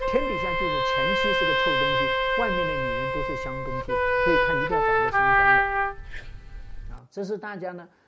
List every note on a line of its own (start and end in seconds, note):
0.00 3.83 C5
3.88 4.70 B4
4.70 5.11 A4
5.11 5.97 G4